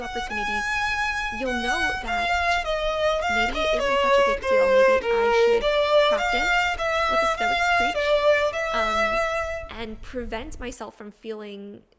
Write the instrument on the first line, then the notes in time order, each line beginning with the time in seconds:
violin
0.00 F#5
0.29 G#5
1.45 F#5
2.07 F5
2.64 D#5
3.22 F5
3.54 D#5
3.79 C#5
4.42 C5
5.02 A#4
5.61 D5
6.17 F5
6.78 E5
7.37 F5
7.94 D5
8.52 E5